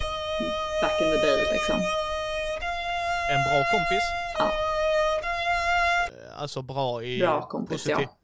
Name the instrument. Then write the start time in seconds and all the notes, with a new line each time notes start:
violin
0.00 D#5
2.61 F5
4.34 D#5
5.22 F5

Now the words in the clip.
back in the day liksom. en bra kompis, Ja, eh, alltså bra i bra kompis positiv-